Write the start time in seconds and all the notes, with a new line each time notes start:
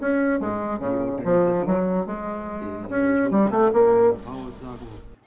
0.00 C#4
0.40 G#3
0.79 C#3
1.24 F3
1.66 F#3
2.06 G#3
2.89 C#4
3.31 G3
3.50 A3
3.72 A#3